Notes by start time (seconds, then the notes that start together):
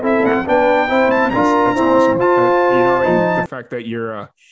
0.00 C4 E4 A4 E5
0.25 F#5
0.46 B3 D4 B4 G5
0.88 C4 E4 C5
1.11 A5
1.30 D4 F4 A#4 A#5
1.73 C4 E4 C5
2.18 F4 A5
3.03 F3 D#4